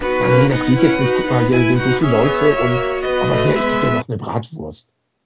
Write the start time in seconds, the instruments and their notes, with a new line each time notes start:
0.00 cello B3, viola D#4, violin F#4 B4
0.25 cello A#3, viola C#4
0.50 cello B3, viola D#4, violin B4 F#5
0.75 cello C#4, viola E4
0.99 cello D#4, viola F#4
1.24 cello B3, viola D#4
1.51 cello E4, viola E4, violin G#5
1.76 cello D#4, viola F#4, violin F#5
2.00 cello C#4, viola G#4, violin C#5 E5
2.25 cello B3
2.53 cello A#3, viola F#4
3.01 cello B3, violin B4 D#5
3.27 cello A3
3.49 cello G#3, viola B3, violin E5